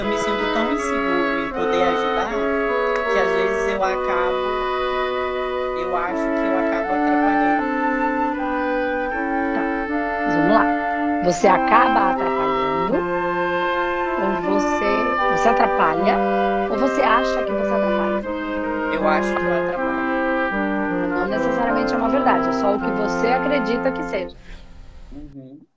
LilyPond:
<<
  \new Staff \with { instrumentName = "flute" } { \time 4/4 \tempo 4 = 79 e''2 fis''4 e''4~ | e''4 dis''2. | e''4 fis''8 g''8 a''4 g''4~ | g''4 f''2 g''4 |
ais''16 b''16 ais''8 a''2. | g''4 f''4 dis''4 d''4 | c''2. ais'4 | c''4 ais'4 a'2 | }
  \new Staff \with { instrumentName = "oboe" } { \time 4/4 b'4 cis''4 dis''4 cis''4~ | cis''4 b'2. | a'2. b'4 | a'2. c''4 |
e''4 c''2 d''4~ | d''4 b'4 c''4 b'4 | c''8 ais'8 gis'4 g'4.~ g'16 f'16 | g'8 f'8 e'4 f'2 | }
  \new Staff \with { instrumentName = "clarinet" } { \time 4/4 gis'2 a'4 gis'4 | g'4 fis'2. | e'4 d'2. | e'4 d'2 e'4 |
g'4 f'2. | g'2.~ g'8 f'8 | dis'4 f'4 e'4 d'4 | c'1 | }
  \new Staff \with { instrumentName = "bassoon" } { \time 4/4 e'8 dis'8 cis'4 c'4 cis'8 b8 | ais4 b2. | cis'4 d'4 c'4 b4 | cis'4 d'2 c'4~ |
c'4 f4 f'8 e'8 d'8 c'8 | b4 g4 c'4 g4 | gis4 g8 f8 c'4 g8 f8 | e8 d8 c4 f2 | }
>>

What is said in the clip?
eu me sinto tão inseguro em poder ajudar que às vezes eu acabo, eu acho que eu acabo atrapalhando. Tá, mas vamos lá. Você acaba atrapalhando ou você, você atrapalha? Ou você acha que você atrapalha? Eu acho que eu atrapalho. Tá, então não necessariamente é uma verdade, é só o que você acredita que seja. Uhum.